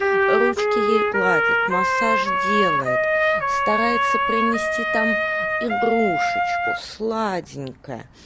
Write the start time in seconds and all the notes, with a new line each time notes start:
0.00 G4
0.56 G#4
1.13 A#4
1.70 C5
2.24 C#5
2.85 D#5
3.40 C#5
4.53 D#5
5.68 F5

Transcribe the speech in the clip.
ручки ей гладит, массаж делает, старается принести там игрушечку, сладенькое,